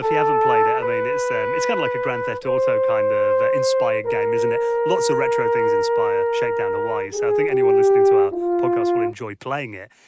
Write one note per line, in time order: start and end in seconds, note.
0.01 0.81 A4
0.81 2.43 B4
2.43 4.04 C5
4.04 7.08 A#4
7.12 7.48 G#4
7.48 8.29 G4
8.31 9.12 F4